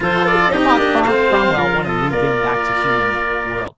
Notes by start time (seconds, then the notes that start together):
0.00 F3 F4 A4 C5
0.26 D5
0.51 C4 D#4 G4 D#5
0.77 A#3 D4
1.04 A3 C4 C5 F5
1.28 G3
1.55 F3 F4 A#4
1.83 A4 D#5
2.10 A#3 A#4 D5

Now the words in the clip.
Why would Grandma Crom- Cromwell want to move in back to human world?